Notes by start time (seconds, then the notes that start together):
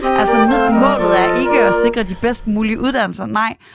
0.00 C4 G4 D#5 G5
0.26 A#3 D5
0.47 A3 C4 C5 F5
0.70 G3 A#4 D#5
0.95 F3 F4 A4 D5
1.18 D#5
1.43 A#3 A#4 D5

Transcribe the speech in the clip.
Altså målet er ikke at sikre de bedst mulige uddannelser, nej.